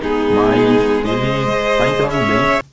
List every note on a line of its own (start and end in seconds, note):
0.00 2.07 G#3
0.00 1.06 B3
0.00 1.04 D#4
0.00 1.04 G#4
1.04 2.61 G#4
1.04 2.09 C5
1.04 2.08 D#5
2.08 2.60 C#4
2.08 2.61 C#5
2.08 2.61 E5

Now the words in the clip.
mas ele está entrando bem,